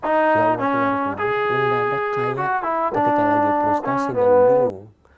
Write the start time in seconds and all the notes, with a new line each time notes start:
0.03 D#4
0.58 C#4
1.18 G#4
2.36 F#4
2.63 E4
2.94 D4
3.84 C#4
4.13 B3